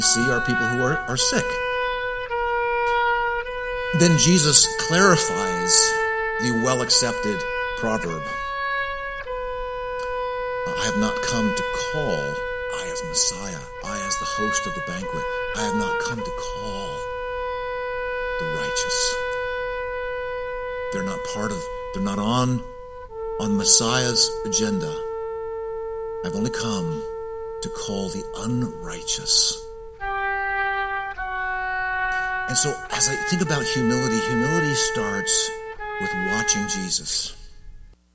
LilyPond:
\new Staff \with { instrumentName = "oboe" } { \time 4/4 \tempo 4 = 52 fis'4 b'4 ais'4 b'4 | a'2 b'4 cis''4 | b'1 | cis''4 b'8 ais'8 b'2~ |
b'1 | a'1~ | a'2 g'4 fis'4~ | fis'8 gis'8 a'2 gis'4 | }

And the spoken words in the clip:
see are people who are, are sick. Then Jesus clarifies the well accepted proverb I have not come to call, I as Messiah, I as the host of the banquet, I have not come to call the righteous. They're not part of, they're not on, on Messiah's agenda. I've only come to call the unrighteous. And so, as I think about humility, humility starts with watching Jesus.